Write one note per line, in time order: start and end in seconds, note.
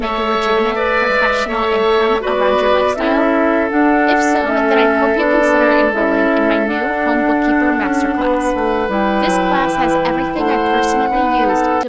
0.00 1.08 A3
0.00 0.74 A4
0.00 0.75 C#5
0.00 2.23 E5
0.75 1.48 B4
0.75 1.48 D5
1.08 1.45 G#3
1.48 2.23 A3
1.48 2.20 A4
1.48 2.21 C#5
2.20 2.94 F#4
2.20 2.95 B4
2.20 2.95 D5
2.26 2.96 B3
2.95 3.70 C#4
2.95 3.69 E4
2.95 8.14 A4
2.95 3.69 E5
3.69 4.42 D4
3.69 4.43 F#5
4.42 5.16 A3
4.42 5.16 C#4
4.42 5.18 E5
5.16 5.90 B3
5.16 5.92 D4
5.16 5.92 D5
5.92 6.66 C#4
5.92 6.65 E4
5.92 6.67 E5
6.65 8.88 D4
6.65 7.77 D4
6.65 8.89 F#5
7.79 8.15 C#4
8.15 8.52 B3
8.15 10.33 B4
8.55 8.88 A3
8.88 9.25 G3
8.88 11.09 E4
8.88 10.36 G5
9.25 9.62 F#3
9.62 10.36 E3
10.33 11.08 A3
10.33 11.08 C5
10.33 11.83 F#5
11.08 11.83 B3
11.08 11.83 D#4
11.08 11.47 B4
11.47 11.83 A4